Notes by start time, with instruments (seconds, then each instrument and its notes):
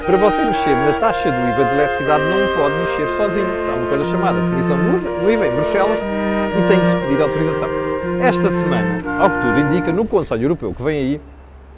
0.00 cello D#4, clarinet A#4, oboe D#5, flute G5
0.51 cello E4, oboe C#5
0.99 cello F4, oboe C5, flute F5
1.53 clarinet G#4
2.01 cello C4, clarinet G4, flute D#5
2.51 cello A#3
3.01 cello A3, clarinet F4
4.00 cello F3, oboe A#4
4.50 oboe A4
5.01 cello A#3, oboe A#4, flute D5
5.52 cello A3
5.99 cello G3, clarinet D#4, flute D#5
6.50 cello F3, clarinet F4, flute D5
7.00 cello D#3, clarinet G4, flute C5
8.01 cello F3, clarinet F4
8.53 oboe A4
8.77 clarinet D#4
9.01 cello A#2, clarinet D4, oboe F4, flute A#4